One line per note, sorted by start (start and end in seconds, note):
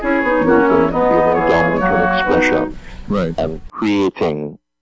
0.00 0.22 C#4
0.00 0.23 E4
0.00 0.45 G#4
0.00 0.91 C#5
0.22 0.44 B3
0.22 0.46 D#4
0.44 0.89 A#3
0.44 0.90 C#4
0.44 0.68 F#4
0.68 0.90 E4
0.90 1.58 B3
0.90 1.36 B3
0.90 1.35 D#4
0.90 1.34 D#5
1.34 1.80 E3
1.34 1.80 G#4
1.34 2.23 C#5
1.59 1.69 A#3
1.69 1.79 G#3
1.79 2.23 F#3
1.79 2.24 A#3
1.79 2.69 F#4
2.23 2.68 B2
2.23 2.70 D#4
2.23 2.69 B4